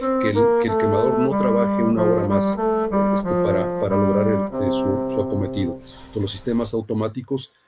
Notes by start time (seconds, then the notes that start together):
0.00 C4
0.34 A#3
0.66 A3
1.30 G3
1.95 F3
2.27 G3
2.56 A3
2.91 G3
3.23 F3
3.88 G3
4.50 C3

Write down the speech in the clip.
que el, que el quemador no trabaje una hora más, este, para, lograr eh, su, acometido. Todos los sistemas automáticos